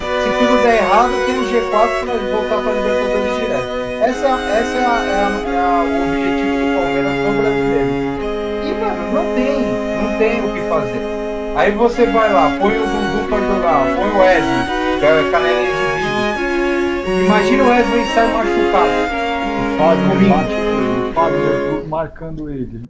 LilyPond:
<<
  \new Staff \with { instrumentName = "violin" } { \time 4/4 \tempo 4 = 88 d''4 fis''4. e''8 dis''4~ | dis''2 fis''2 | f''1 | dis''1~ |
dis''4. f''4 fis''4 dis''8 | e''8 fis''2 gis''4.~ | gis''4 ais''8. gis''16 ais''4 f''4~ | f''4 dis''2 cis''4 | }
  \new Staff \with { instrumentName = "violin" } { \time 4/4 b'4 cis''8 b'8 cis''4 b'4~ | b'2 gis'2~ | gis'1~ | gis'1~ |
gis'2~ gis'8 fis'4.~ | fis'8 b'8 ais'8 b'8 cis''8 d''8 cis''8 dis''8 | cis''2. gis'4 | ais'2 gis'8 fis'8 f'4 | }
  \new Staff \with { instrumentName = "viola" } { \time 4/4 fis'1~ | fis'2 dis'2 | cis'1 | c'1~ |
c'4. cis'2 b8 | cis'8 dis'8 e'8 fis'2~ fis'8 | f'4 fis'4 cis'8 dis'8 f'8 dis'8 | cis'2 c'4 gis4 | }
  \new Staff \with { instrumentName = "cello" } { \time 4/4 b4 ais2 b4~ | b2 c'2 | cis'2 cis2 | gis1~ |
gis4. cis'4 ais4 b8~ | b4 cis'8 dis'8 cis'8 b8 ais8 gis8 | cis'4 fis8 gis8 ais8 c'8 cis'8 c'8 | ais8 gis8 fis4 gis4 cis4 | }
>>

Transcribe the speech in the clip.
se tudo der errado, tem o G4 para voltar para a Libertadores direto. Essa, essa é, é a- é a- o objetivo do Palmeiras no brasileiro. E, mano, não tem, não tem o que fazer. Aí você vai lá, põe o Dudu para jogar, põe o Wesley, que é a canelinha de vidro. Imagina o Wesley sai machucado. O Fagner Domingo. bate nele, o Fagner marcando ele.